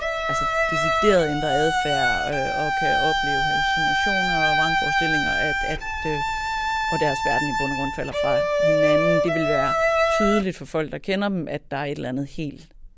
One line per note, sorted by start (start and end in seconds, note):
0.00 1.15 E5
1.18 2.31 F#5
2.31 5.77 G5
5.80 8.11 A5
8.13 9.27 D5
9.27 10.42 E5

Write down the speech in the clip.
altså decideret ændre adfærd øh, og kan opleve hallucinationer og vrangforestillinger, at, at øh, og deres verden i bund og grund falder fra hinanden. Det vil være tydeligt for folk, der kender dem, at der er et eller andet helt,